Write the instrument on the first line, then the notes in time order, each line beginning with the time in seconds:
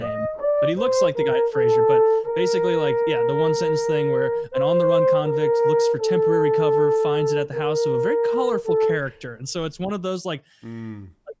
horn
0.00 D#5
0.39 D5
0.77 C5
1.15 A#4
1.52 A4
2.24 A#4
4.51 C5
5.24 A#4
5.98 A4
7.52 A#4
8.65 A4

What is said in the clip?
name. But he looks like the guy at Frasier. But basically, like, yeah, the one sentence thing where an on the run convict looks for temporary cover, finds it at the house of a very colorful character. And so it's one of those like Mm.